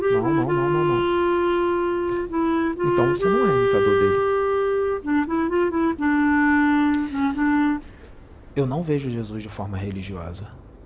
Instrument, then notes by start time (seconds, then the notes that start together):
clarinet
0.00 G4
0.21 E4
0.45 F4
2.28 E4
2.75 F4
3.18 G4
5.02 D4
5.26 E4
5.49 F4
5.70 E4
5.98 D4
7.10 C#4
7.33 D4